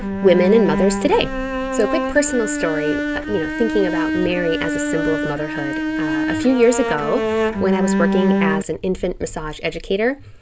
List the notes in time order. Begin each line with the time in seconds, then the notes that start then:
0.00 G3
1.12 C4
2.15 D4
3.23 D#4
4.32 D4
5.37 D#4
6.45 A#3
6.99 A3
7.53 G3